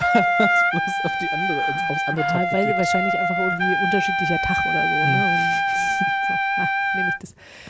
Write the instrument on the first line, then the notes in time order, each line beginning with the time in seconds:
trumpet
0.00 F5
0.71 G5
2.17 F5
3.59 G5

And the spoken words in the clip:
hast bloß auf die andere, aufs andere Tab weil geklickt. wahrscheinlich einfach irgendwie unterschiedlicher Tag oder so. Hm. Ne? Und so, ah, nehme ich das.